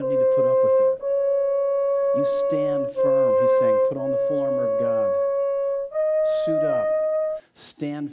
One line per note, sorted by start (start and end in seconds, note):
0.00 0.98 C5
0.99 2.95 C#5
2.95 3.93 C5
3.96 5.91 C#5
5.91 7.39 D#5